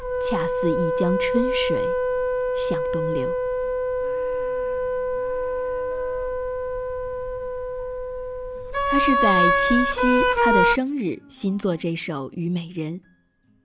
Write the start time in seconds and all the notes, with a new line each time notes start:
0.00 B4
8.73 C#5
9.96 B4
10.36 A#4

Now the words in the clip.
恰似一江春水向东流。他是在七夕，他的生日，新作这首《虞美人》。